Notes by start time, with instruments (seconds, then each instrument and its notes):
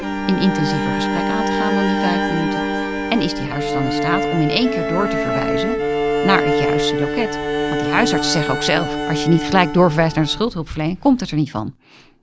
0.00 cello G3, viola D4, violin A#4 G5
3.48 cello D3, violin A4 F5
4.62 cello A3, viola C#4, violin E5
5.77 cello D3, viola D4, violin F5
6.93 violin F#5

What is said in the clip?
in intensiever gesprek aan te gaan dan die vijf minuten? En is die huisarts dan in staat om in één keer door te verwijzen naar het juiste loket? Want die huisartsen zeggen ook zelf, als je niet gelijk doorverwijst naar de schuldhulpverlening, komt het er niet van.